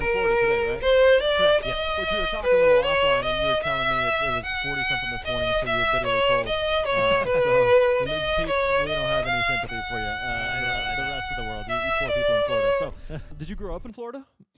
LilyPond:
\new Staff \with { instrumentName = "violin" } { \time 4/4 \tempo 4 = 149 ais'2 c''4 d''4 | dis''2 b'4 cis''4 | dis''4 e''2 fis''4~ | fis''4 dis''4 e''4 cis''4 |
dis''4 cis''4 b'2 | dis''4 cis''4 dis''4 f''4 | fis''1~ | fis''4 e''4 d''4 cis''4 | }